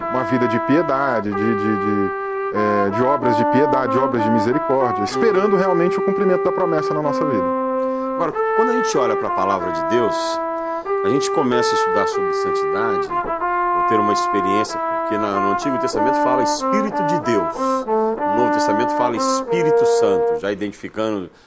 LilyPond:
\new Staff \with { instrumentName = "trombone" } { \time 4/4 \tempo 4 = 94 e'2 g'2 | f'8 e'8 d'4 c'8 d'8 e'8 fis'8 | g'2. c'4~ | c'4 a'4 g'8 f'8 e'4~ |
e'4 g'4 a'4 g'4~ | g'8 f'16 e'16 f'2 e'4 | f'8 e'8 d'4 c'8 d'8 e'8 c'8 | a8 d'4. c'8 ais4. | }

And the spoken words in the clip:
uma vida de piedade, de, de, de, é, de, obras de piedade, de obras de misericórdia, esperando uhum. realmente o cumprimento da promessa na nossa vida. Agora, quando a gente olha para a palavra de Deus, a gente começa a estudar sobre santidade, ou ter uma experiência, porque no Antigo Testamento fala Espírito de Deus, no Novo Testamento fala Espírito Santo, já identificando